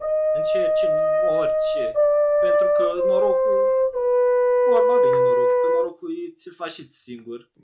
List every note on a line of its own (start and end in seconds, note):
0.00 1.94 D#5
1.94 2.93 D5
2.96 3.93 C5
3.93 5.88 B4